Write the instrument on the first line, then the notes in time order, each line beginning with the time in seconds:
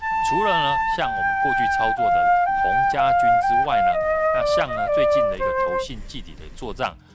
flute
0.00 A5
0.99 G5
1.97 F5
2.45 G5
2.95 F5
3.41 G5
3.69 F5
3.92 D#5
4.39 D5
4.67 D#5
4.76 F5
4.86 D5
5.38 C5